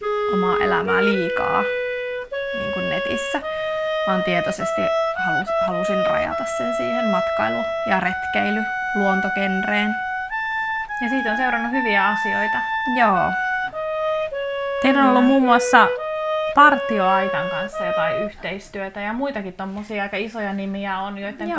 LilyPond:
\new Staff \with { instrumentName = "clarinet" } { \time 4/4 \tempo 4 = 105 gis'4. ais'8 b'2 | cis''2 dis''2 | e''4 fis''8 e''8 dis''4 e''4~ | e''2 fis''2~ |
fis''2 a''4 gis''4~ | gis''8 a''2~ a''8 fis''4 | dis''4 cis''2 b'4 | dis''4 cis''2 dis''4 | }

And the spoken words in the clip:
omaa elämää liikaa niin kuin netissä, vaan tietoisesti halus, halusin rajata sen siihen matkailu- ja retkeily luontokenreen. Ja siitä on seurannut hyviä asioita. Joo. Teillä on ollut muun muassa Partioaitan kanssa jotain yhteistyötä ja muitakin tommosia aika isoja nimiä on, joiden Joo.